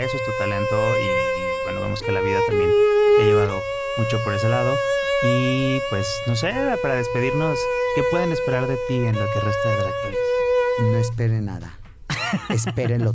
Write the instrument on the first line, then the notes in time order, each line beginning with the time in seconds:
violin
0.00 C5
2.02 A#4
2.50 G#4
3.48 C#5
6.50 B4
9.13 C#5
10.12 B4